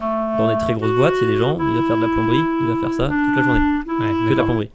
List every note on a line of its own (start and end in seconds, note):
0.00 0.77 A3
0.79 1.55 F#4
1.55 3.07 E4
3.07 3.84 D4
3.85 4.62 E4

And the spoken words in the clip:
Dans des très grosses boîtes, il y a des gens, il va faire de la plomberie, il va faire ça toute la journée. Ouais, Que de la plomberie.